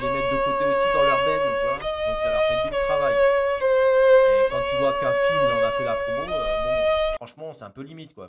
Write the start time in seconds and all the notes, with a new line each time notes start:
0.00 C#5
1.81 D#5
2.71 C#5
3.60 C5
4.50 C#5
6.27 D#5